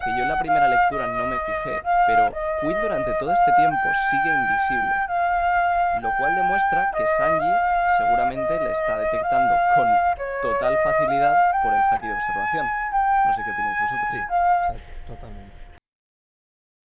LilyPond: \new Staff \with { instrumentName = "flute" } { \time 4/4 \tempo 4 = 130 fis''4 f''4 dis''2 | f''4 dis''2 f''4 | g''2. f''4~ | f''4 g''2 dis''4 |
f''2 dis''2 | f''2 cis''4 dis''4 | f''4 g''4 gis''2 | g''4 gis''2 f''4 | }